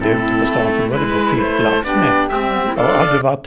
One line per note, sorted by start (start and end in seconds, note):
0.00 0.46 A2
0.00 0.92 C4
0.00 0.91 E4
0.00 0.91 A4
0.46 0.90 A3
0.90 1.37 G#3
0.90 1.84 E4
0.90 1.37 B4
0.90 1.60 B4
1.37 1.83 A3
1.37 1.83 C5
1.61 1.84 A4
1.83 2.30 B3
1.83 2.30 D4
1.83 2.78 G4
1.83 2.28 D5
2.28 2.52 C4
2.28 2.77 C4
2.28 2.74 E5
2.52 2.64 B3
2.66 2.75 E4
2.75 3.22 D4
2.75 3.21 A4
2.75 3.22 D5
2.75 3.22 F5